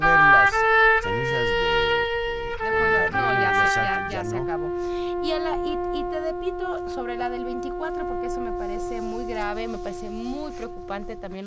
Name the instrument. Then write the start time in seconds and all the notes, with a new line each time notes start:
oboe
0.00 G4
0.51 A4
1.02 A#4
2.59 A4
3.12 G4
4.14 F4